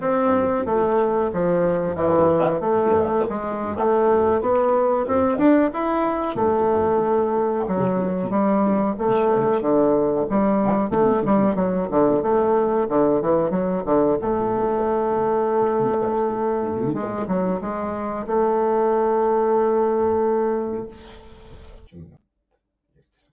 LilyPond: \new Staff \with { instrumentName = "bassoon" } { \time 4/4 \tempo 4 = 92 c'4 a4 f4 e4 | a4 gis8. a4 b4 c'16~ | c'16 d'8 e'4 a2 fis16~ | fis8. g4 a4 d4 g16~ |
g8. a8 g8 fis8 d8 a4 d16~ | d16 e8 fis8 d8 a2~ a16~ | a2 gis8 fis8 gis4 | a1 | }